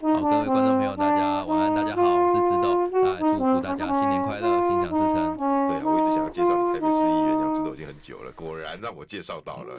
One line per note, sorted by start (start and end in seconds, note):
0.00 0.20 D#4
0.20 0.44 D4
0.44 0.92 C4
0.95 1.43 D4
1.44 1.92 D#4
1.92 2.89 F4
2.89 3.14 F#4
3.17 3.38 D#4
3.38 3.62 C4
3.63 3.76 C#4
3.79 4.33 C#4
3.79 3.85 D#4
4.38 4.86 F4
4.87 5.35 D#4
5.35 5.81 C#4
5.81 6.29 D#4
6.34 6.78 F4
6.78 7.76 D#4